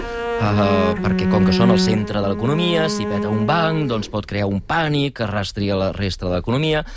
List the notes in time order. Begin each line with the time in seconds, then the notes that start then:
0.00 A#3
0.46 G#3
0.97 F#3
1.98 G#3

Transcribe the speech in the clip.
Uh, perquè com que són el centre de l'economia, si peta un banc, doncs pot crear un pànic que arrastri a la resta de l'economia.